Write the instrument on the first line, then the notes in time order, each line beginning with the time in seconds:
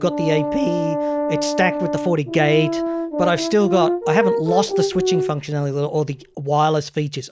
horn
0.00 D4
2.26 E4
3.10 D4
3.34 E4
3.59 F4
4.01 A#4
4.45 A4
4.69 G4
4.91 F#4